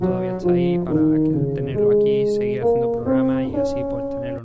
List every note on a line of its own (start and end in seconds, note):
0.00 0.43 F#3
0.43 0.87 F3
0.90 1.33 D#3
1.33 1.73 C#3
1.73 2.61 G#3
2.61 3.04 A#3
3.05 3.49 C4
3.53 4.38 C#4